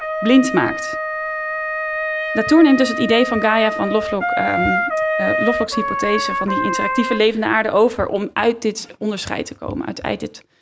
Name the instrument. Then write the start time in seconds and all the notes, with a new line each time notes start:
trumpet
0.00 D#5
4.20 F5
4.90 D#5
5.71 C#5
6.48 C5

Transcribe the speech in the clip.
blind maakt. Latour neemt dus het idee van Gaia van Lovelock, um, uh, Lovelock's hypothese van die interactieve levende aarde over om uit dit onderscheid te komen, uit, uit dit